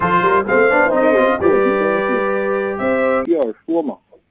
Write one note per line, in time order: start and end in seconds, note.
0.00 0.22 F3
0.00 0.44 F4
0.00 0.22 A4
0.00 0.46 C5
0.22 0.45 G3
0.22 0.45 A#4
0.47 0.71 A3
0.47 0.70 C4
0.47 1.39 C5
0.47 0.93 F5
0.70 0.91 B3
0.70 0.91 D4
0.91 1.38 C4
0.91 1.14 D#4
0.91 1.41 D#5
1.16 1.39 F4
1.39 2.79 G3
1.39 3.25 G4
1.39 2.79 B4
1.39 2.77 D5
2.77 3.25 C4
2.77 3.25 C5
2.77 3.24 E5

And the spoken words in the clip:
找人让这个人做什么东西，需要说嘛，